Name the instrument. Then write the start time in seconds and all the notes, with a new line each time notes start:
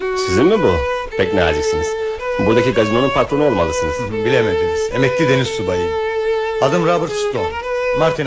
violin
0.00 F#4
0.53 B4
1.11 A4
2.18 B4
2.72 C#5
3.28 B4
4.10 A4
4.90 B4
5.44 A4
7.07 G#4
7.36 A4
7.50 A#4
7.62 B4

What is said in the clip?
Sizin mi bu? Pek naziksiniz. Buradaki gazinonun patronu olmalısınız. Hı, Bilemediniz. Emekli deniz subayıyım. Adım Robert Stone. Martin